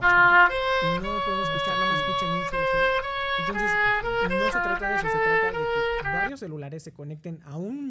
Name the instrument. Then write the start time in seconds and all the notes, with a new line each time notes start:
oboe
0.01 F4
0.49 C5
1.03 C#5
2.52 C5
3.02 C#5
3.53 G#4
4.03 A#4
4.29 C5
4.52 F4
4.81 G4
5.03 A4
5.52 A#4
6.03 G4